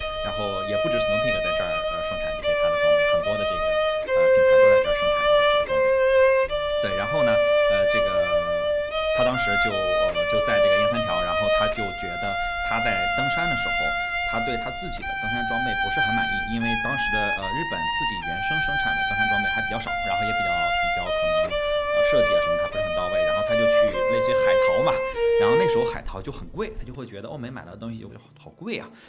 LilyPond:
\new Staff \with { instrumentName = "violin" } { \time 4/4 \tempo 4 = 74 dis''2. d''4 | dis''4 c''4 d''4 c''4 | d''2. dis''8 f''8 | dis''8 d''4 dis''4 f''4.~ |
f''2~ f''8 g''4.~ | g''8 gis''4 ais''4 g''4.~ | g''8 f''4. dis''8 d''4. | dis''4 d''8 c''4. ais'4 | }